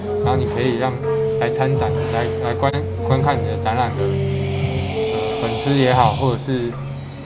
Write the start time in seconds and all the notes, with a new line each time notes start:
0.00 G#3
0.99 A3
2.96 A#3
3.94 G3
4.92 A3